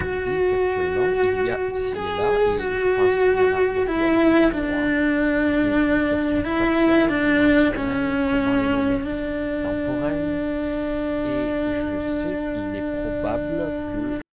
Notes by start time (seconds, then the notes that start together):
0.00 F#4
1.94 G#4
2.58 F#4
3.87 E4
4.52 D4
6.44 E4
7.08 D4
7.75 C#4
9.04 D4